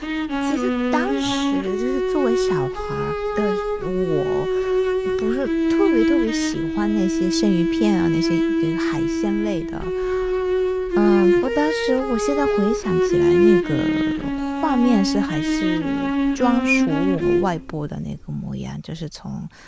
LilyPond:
\new Staff \with { instrumentName = "viola" } { \time 4/4 \tempo 4 = 110 dis'8 cis'8 b4 cis'4 fis'4~ | fis'4 gis'2 fis'4~ | fis'2 e'4. dis'8 | e'1~ |
e'2 fis'2 | f'4 ais'4 gis'4. fis'8 | f'4 dis'4 cis'2 | dis'4 cis'4 c'4 cis'8 f'8 | }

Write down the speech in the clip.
其实当时就是作为小孩的我。不是特别特别喜欢那些生鱼片啊，那些海鲜类的。嗯，不过当时我现在回想起来，那个画面是还是。专属我外婆的那个模样，就是从